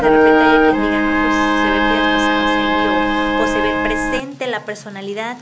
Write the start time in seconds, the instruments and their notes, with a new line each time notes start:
0.00 bassoon D#3, clarinet D#4, oboe A#4, flute G5
0.72 bassoon G#3, oboe C5, flute G#5